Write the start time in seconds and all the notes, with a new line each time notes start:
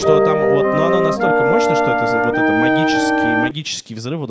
0.00 G3 A#3 G4 D#5
0.60 C4
1.15 A#3 D4 A#4 F5
2.31 D#4 G5
2.91 D4